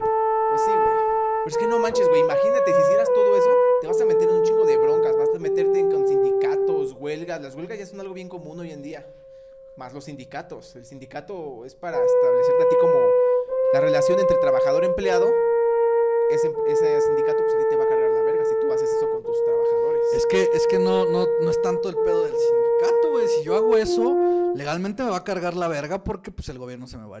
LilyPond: \new Staff \with { instrumentName = "horn" } { \time 4/4 \tempo 4 = 78 a'2 ais'8 b'8 cis''4 | b'4 a'2 g'4~ | g'4 c''2.~ | c''2.~ c''8 b'8~ |
b'4. c''2 ais'8~ | ais'4. a'2~ a'8~ | a'4 ais'2.~ | ais'8 a'8 ais'4. a'8 f'4 | }